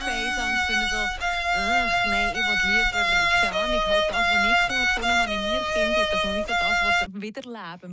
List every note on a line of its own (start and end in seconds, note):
0.00 1.18 F#5
1.20 2.33 F5
2.33 2.92 F#5
2.92 3.51 F5
3.52 4.10 D#5
4.13 4.69 F5
4.69 4.98 F#5
5.02 5.26 F5
5.26 6.44 D#5
6.47 7.06 F5